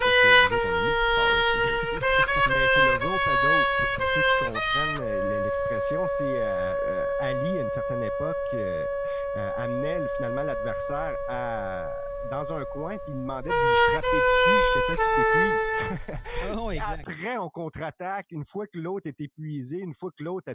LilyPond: \new Staff \with { instrumentName = "oboe" } { \time 4/4 \tempo 4 = 120 b'4 ais'2. | c''8 cis''8 c''4 cis''2 | c''4 dis''4 cis''2~ | cis''1~ |
cis''1~ | cis''1~ | cis''2. ais'4 | b'2 a'2 | }